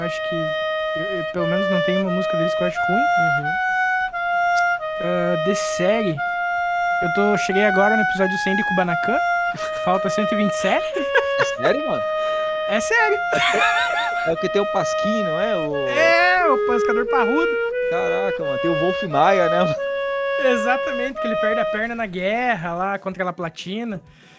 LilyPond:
\new Staff \with { instrumentName = "clarinet" } { \time 4/4 \tempo 4 = 88 dis''2 d''4 dis''4 | f''4 fis''4 f''4 dis''4~ | dis''4 f''2 fis''4 | gis''4 f''4 dis''2 |
cis''4 dis''2 f''4~ | f''4 dis''2 cis''4 | gis'4 ais'4 b'4 cis''4 | dis''4 cis''2 dis''4 | }